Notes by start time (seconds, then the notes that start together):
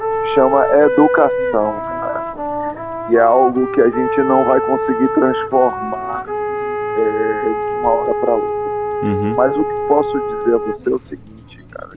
0.00 A4
0.79 B4
1.58 E4
2.36 D4
2.75 E4
3.14 F#4
3.54 G4
3.92 A4
5.51 F#4
6.27 G#4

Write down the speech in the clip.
chama educação, cara. E é algo que a gente não vai conseguir transformar é, de uma hora para outra. Uhum. Mas o que posso dizer a você é o seguinte, cara,